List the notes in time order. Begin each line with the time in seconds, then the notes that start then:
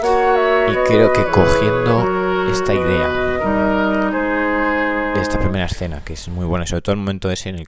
0.00 A#3 F#4 C#5 F#5
0.36 E5
0.72 B3 D#5
0.92 B4
1.26 E3 G#4 C#5
1.94 F#3 F#4 A#4
2.70 B2 B4 D#5
3.39 G3 D#4 A#4
4.11 G#3 G#4 C5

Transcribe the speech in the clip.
Y creo que cogiendo esta idea de esta primera escena, que es muy buena, sobre todo el momento ese en el